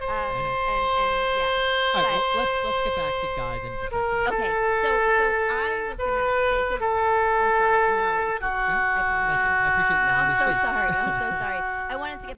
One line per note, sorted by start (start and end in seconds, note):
0.00 3.90 C5
3.91 4.30 A#4
4.30 5.94 A4
5.99 6.80 B4
6.80 8.40 A4
8.40 12.31 F#4